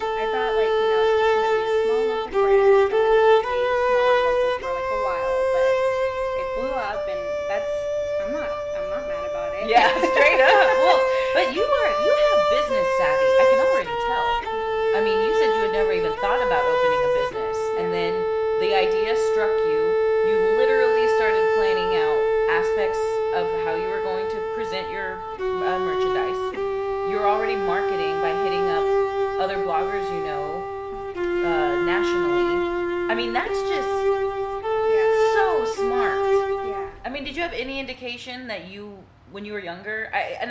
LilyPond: \new Staff \with { instrumentName = "violin" } { \time 4/4 \tempo 4 = 52 a'2 g'8 a'8 b'4 | c''2 d''2~ | d''8 c''4. d''4 c''4 | ais'8 a'4. b'4 a'4~ |
a'1~ | a'2 fis'4 g'4~ | g'2. f'4~ | f'4 g'4 a'4 g'4 | }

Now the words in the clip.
I thought like you know it's just gonna be a small local brand. I'm gonna just stay small and local for like a while, but it blew up, and that's I'm not I'm not mad about it. Yeah, straight up. Well, but you are you have business savvy. I can already tell. I mean, you said you had never even thought about opening a business, and then the idea struck you. You literally started planning out aspects of how you were going to present your uh, merchandise. You're already marketing by hitting up other bloggers you know uh, nationally. I mean, that's just yeah, so smart. yeah. I mean, did you have any indication that you, when you were younger, I, and